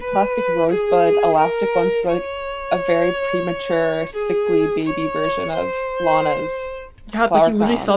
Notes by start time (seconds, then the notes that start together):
0.00 B4
0.70 G#4
1.36 A#4
2.08 C#5
4.13 G#4
4.85 C#5
5.52 C5